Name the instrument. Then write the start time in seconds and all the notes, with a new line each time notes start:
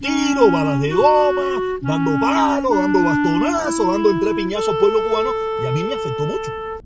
clarinet
0.00 C#4
0.88 F#4
1.81 C#4
2.67 D4
3.62 E4
4.53 A4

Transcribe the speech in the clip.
tiros, balas de goma, dando palos, dando bastonazos, dando entre piñazos al pueblo cubano, y a mí me afectó mucho.